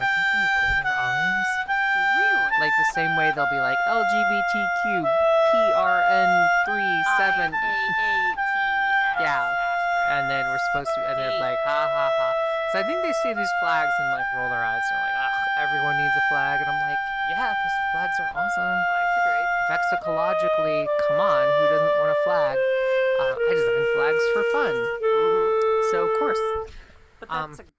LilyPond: \new Staff \with { instrumentName = "clarinet" } { \time 4/4 \tempo 4 = 72 g''4 fis''4 g''4 a''8 g''8 | f''2 e''4 f''4 | g''4 a''4 g''4 f''4~ | f''4 e''2. |
f''4 g''2.~ | g''2 f''2 | dis''4 d''2 c''4 | ais'2 a'2 | }